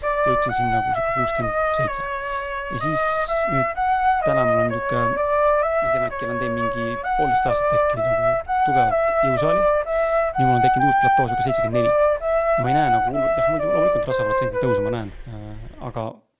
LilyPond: \new Staff \with { instrumentName = "flute" } { \time 4/4 \tempo 4 = 128 d''4 fis''4 e''4 dis''4 | cis''2 dis''4 e''4 | fis''4 dis''4 cis''4 d''4 | e''4 cis''2 fis''4 |
d''4 e''4 fis''4 e''4 | d''4 e''4 fis''4 g''4 | fis''8 e''8 d''4 e''4 fis''4 | e''4 d''4 c''4 b'4 | }